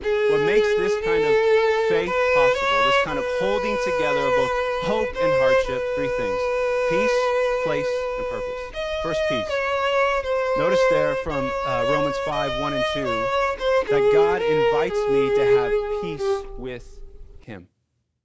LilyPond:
\new Staff \with { instrumentName = "violin" } { \time 4/4 \tempo 4 = 117 gis'2 a'2 | b'4 cis''4 b'2~ | b'2 c''4 b'4~ | b'1~ |
b'4 dis''4. cis''4. | c''2 cis''2 | dis''4. cis''4 c''8 gis'4 | ais'4 gis'2~ gis'8 g'8 | }